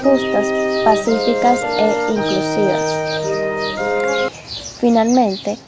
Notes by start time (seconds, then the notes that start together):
0.00 C4 D#4 G4 D#5
0.86 G3
1.07 G#3 C5 F5
1.61 A#3 D4 A#4
2.15 D#3 D#4 G5
3.22 G3 D#5
3.76 G#3 C5 F5
4.04 C#4
4.18 C4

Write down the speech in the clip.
justas, pacíficas e inclusivas. Finalmente,